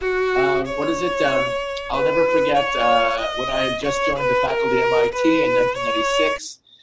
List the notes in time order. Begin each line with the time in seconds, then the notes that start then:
0.01 F#4
0.65 C#5
1.93 B4
2.54 C#5
3.17 D#5
3.83 C#5
4.16 B4
4.47 A#4
5.12 B4
5.74 C#5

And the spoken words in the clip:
Uh, what is it? Um, I'll never forget uh, when I had just joined the faculty at MIT in 1996.